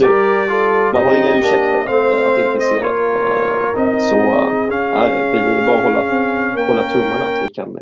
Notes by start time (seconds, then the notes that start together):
0.00 G3 G4 A#4 D5
0.48 F4 A4
0.92 C4 D#4 G4 D#5
1.41 A#3 D4
1.85 A3 C4 C5 F5
2.59 D#5
2.79 A#3 F4 A#4 C#5
3.74 C4 D#4 D#5
4.24 G#4
4.69 C#4 F5
6.09 C4
6.54 A#3 A#4 G5